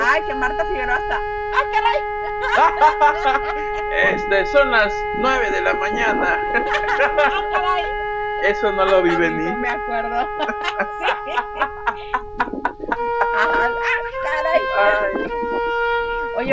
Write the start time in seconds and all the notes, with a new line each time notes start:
0.00 G#4
12.96 A#4
14.12 C5
15.28 A#4